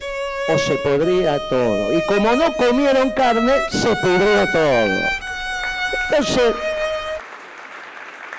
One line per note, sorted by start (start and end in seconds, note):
0.00 0.99 C#5
1.01 3.21 D#5
3.21 3.71 E5
3.71 4.70 F#5
4.70 5.20 G5
5.21 6.20 F#5
6.20 7.19 D#5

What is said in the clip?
o se podría todo. Y como no comieron carne, se pudrió todo. Entonces,